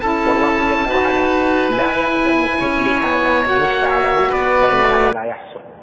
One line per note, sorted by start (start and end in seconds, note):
0.00 0.88 C#4
0.00 0.87 E4
0.00 0.87 A4
0.00 1.71 A5
0.87 1.71 D#4
0.87 1.72 F#4
0.87 2.59 B4
1.71 2.57 E4
1.71 3.44 E4
1.71 3.42 G#5
2.59 3.02 C#4
2.59 4.29 C#5
3.02 3.45 B3
3.44 4.31 A#3
3.44 5.13 F#4
3.44 3.89 F#5
3.89 4.32 E5
4.29 4.71 B3
4.29 5.13 B4
4.29 5.13 D5
4.71 5.13 A3